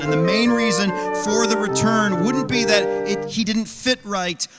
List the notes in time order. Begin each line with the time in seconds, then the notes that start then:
0.00 A3 C4 C5 F5
0.23 D#5
0.43 A#3 F4 A#4 D5
0.85 F#3 D4 A4 C5
1.04 D5
1.26 G3 G4 A#4
1.67 C3 D#4 A4
2.04 D3 D4 F#4
2.28 C4
2.48 G3 A#3 D4 G4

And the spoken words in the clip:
And the main reason for the return wouldn't be that it, he didn't fit right